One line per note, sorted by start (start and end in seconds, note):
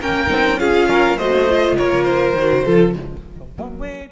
0.00 0.30 A#3
0.00 0.26 C#4
0.00 0.59 A#4
0.00 0.59 G5
0.26 0.60 C4
0.26 0.56 D#4
0.58 1.17 C#4
0.58 1.17 F4
0.58 0.89 G#4
0.58 1.17 F5
0.89 1.17 A#4
1.17 1.76 A3
1.17 1.49 F#4
1.17 1.75 C5
1.17 1.76 D#5
1.49 2.37 F4
1.77 2.33 A#3
1.77 2.64 A#4
1.77 2.04 C#5
2.04 2.92 C5
2.33 2.62 D#3
2.33 2.66 F#4
2.64 2.95 F3
2.64 2.96 F4
2.64 2.93 A4